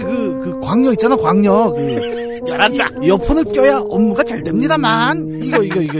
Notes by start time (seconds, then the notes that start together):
0.00 C4
0.72 A#3
0.95 A3
1.45 A#3
2.40 B3
2.94 C4
3.18 A#3
3.44 G#3
3.91 A#3
4.41 D#3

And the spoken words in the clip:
그그 광녀 있잖아 광녀 그 잘한다. 이, 이어폰을 껴야 업무가 잘 됩니다만 이거 이거 이거